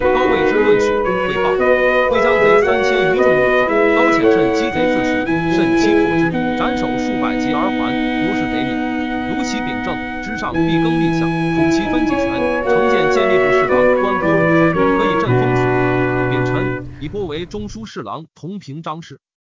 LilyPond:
<<
  \new Staff \with { instrumentName = "trumpet" } { \time 4/4 \tempo 4 = 114 b'2 cis''4 dis''4 | e''4 fis''4 dis''4 e''4 | fis''2 gis''2 | fis''1~ |
fis''1 | gis''1 | fis''4 e''4 d''8 cis''8 d''4 | cis''4 b'2. | }
  \new Staff \with { instrumentName = "saxophone" } { \time 4/4 fis'4 gis'8 b'4 ais'8 b'4~ | b'4 cis''4 b'2 | cis''4 b'2.~ | b'1~ |
b'1~ | b'2. cis''4~ | cis''2 b'2 | ais'4 fis'2. | }
  \new Staff \with { instrumentName = "viola" } { \time 4/4 dis'2 fis'2 | gis'4 fis'2 e'4~ | e'4 dis'4 e'2 | dis'1~ |
dis'1 | e'1 | fis'2. g'8 e'8 | cis'8 d'16 e'16 d'2. | }
  \new Staff \with { instrumentName = "tuba" } { \time 4/4 b8 ais8 gis4 fis4 b4 | ais8 gis8 ais4 b4 gis4 | a4 b4 e8 fis8 gis8 e8 | b1~ |
b1 | e2 e'8 dis'8 cis'8 b8 | ais2 b4 e4 | fis4 b,2. | }
>>